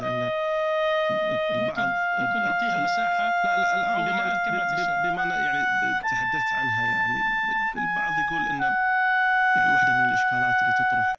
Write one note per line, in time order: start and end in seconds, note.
0.00 1.71 D#5
1.75 5.15 F5
5.15 6.01 F#5
6.02 7.73 A5
7.75 8.59 G#5
8.59 11.15 F#5